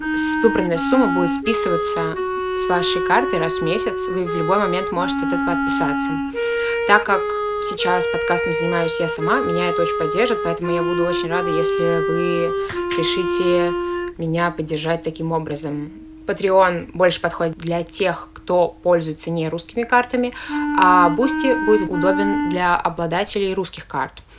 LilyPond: \new Staff \with { instrumentName = "clarinet" } { \time 4/4 \tempo 4 = 85 dis'4 cis'4 gis'4 fis'4~ | fis'2 gis'4 cis'4~ | cis'4 ais'4 gis'4 ais'4~ | ais'4 gis'2 f'4 |
g'2 f'2 | dis'1~ | dis'1~ | dis'4 d'4 dis'4 d'4 | }